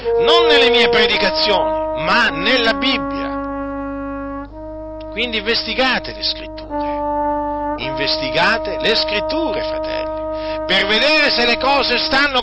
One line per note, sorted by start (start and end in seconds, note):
0.00 1.11 A#3
1.13 2.24 D#4
2.27 4.48 C#4
4.48 6.69 D#4
6.69 7.80 D4
7.81 12.25 D#4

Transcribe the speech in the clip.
non nelle mie predicazioni, ma nella Bibbia. Quindi investigate le scritture, investigate le scritture, fratelli, per vedere se le cose stanno